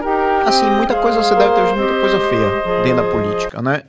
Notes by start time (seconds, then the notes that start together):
0.00 D#4 G4 A#4 G5
0.46 C4 D#5
0.86 G#3 G#4 C5 F5
1.34 A#3
1.76 C4 G4 D#5
2.17 G#3
2.63 F3 G#4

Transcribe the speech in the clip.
Assim, muita coisa, você deve ter visto muita coisa feia dentro da política, né?